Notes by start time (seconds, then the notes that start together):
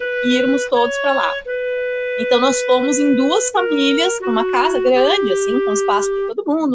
0.00 B4
0.73 C#5
1.45 B4
3.53 A#4
4.20 F#4
4.92 G4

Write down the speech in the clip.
e irmos todos para lá. Então nós fomos em duas famílias, numa casa grande, assim, com espaço para todo mundo,